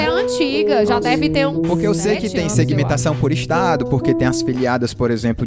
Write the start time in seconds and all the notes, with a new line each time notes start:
0.02 B3
0.51 G#3
1.00 D#3
1.52 E3
2.02 F#3
2.53 B2
3.51 B3
4.01 E4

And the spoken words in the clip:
é. até antiga, já Nossa. deve ter um. Porque eu sei que tem anos, segmentação por estado, porque tem as filiadas, por exemplo,